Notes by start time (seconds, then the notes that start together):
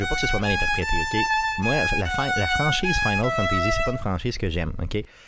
0.00 F#5
0.43 G#5
0.81 A5
1.62 G#5
2.04 F#5
2.83 G#5
3.23 E5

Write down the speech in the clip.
veux pas que ce soit mal interprété, OK? Moi, la, franchise Final Fantasy, c'est pas une franchise que j'aime, ok?